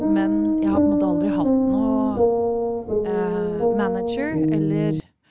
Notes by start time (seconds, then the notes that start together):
0.00 D#4
0.74 D4
1.43 C4
2.16 A#3
2.89 G#3
3.59 A#3
4.31 D#3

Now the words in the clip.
Men jeg har på en måte aldri hatt noe eh, manager eller